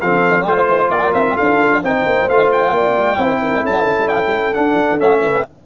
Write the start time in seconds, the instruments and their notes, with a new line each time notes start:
0.00 tuba F3, trombone C4, horn A4, trumpet F5
0.45 tuba A3, trombone F4, trumpet C5, horn C5
0.90 tuba A#3, horn A#4, trumpet D5
1.13 tuba C4, trumpet E5
1.34 tuba D4, horn A4, trumpet F5
1.82 tuba C4, trombone D#4, horn C5, trumpet G5
2.05 tuba A#3
2.28 tuba A3, trombone F4, trumpet F5
2.52 trumpet G5
2.70 tuba A#3, horn D5
3.17 tuba C4, trombone E4, horn C5
3.41 horn A#4
3.61 tuba C#4, horn A4, trumpet A5
4.08 trumpet G5
4.53 trombone D4, tuba D4, trumpet F#5
4.98 tuba A3, trombone C#4, trumpet E5
5.23 horn B4